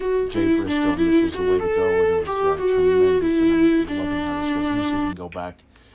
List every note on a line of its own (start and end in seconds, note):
0.00 0.31 F#4
0.34 0.66 E4
0.66 0.97 D4
0.97 1.29 E4
1.34 1.59 F#4
1.59 2.23 A4
2.26 2.57 G4
2.57 3.21 F#4
3.21 3.85 E4
3.88 5.13 D4